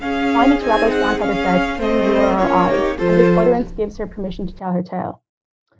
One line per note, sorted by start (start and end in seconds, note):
0.00 0.60 C#4
0.00 0.61 C#4
0.00 1.77 G#4
0.00 0.59 F5
0.61 1.20 C4
0.61 1.20 D#4
0.61 0.90 G#5
0.90 1.20 F#5
1.20 1.79 C#4
1.20 1.80 F5
1.77 2.38 A3
1.77 2.39 C4
1.77 2.37 C5
1.77 2.37 D#5
2.37 2.97 A#3
2.37 2.67 C#4
2.37 2.68 F4
2.37 2.97 C#5
2.67 2.97 D#4
2.67 2.97 G4
2.97 3.59 F3
2.97 3.57 F4
2.97 3.57 A4
2.97 3.57 C5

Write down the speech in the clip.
Finally, Kirabo's grandfather says, Kin, you are our eyes, and this utterance gives her permission to tell her tale.